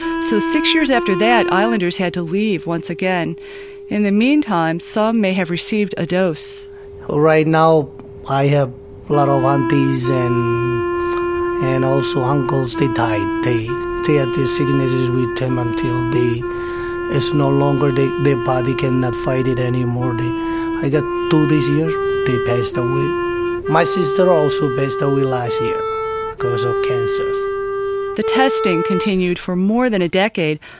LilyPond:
\new Staff \with { instrumentName = "clarinet" } { \time 4/4 \tempo 4 = 66 e'4 f'4 g'2~ | g'1~ | g'2 e'4 f'4~ | f'2 e'4 f'4~ |
f'4 e'4 f'2~ | f'2 e'4 f'4 | g'4 f'4 g'2 | a'4 g'2 a'4 | }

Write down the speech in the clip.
so six years after that, islanders had to leave once again. In the meantime, some may have received a dose. Right now, I have a lot of aunties and and also uncles they died. They they had their sicknesses with them until they it's no longer they, their body cannot fight it anymore. They i got two this year they passed away. My sister also passed away last year because of cancers. The testing continued for more than a decade.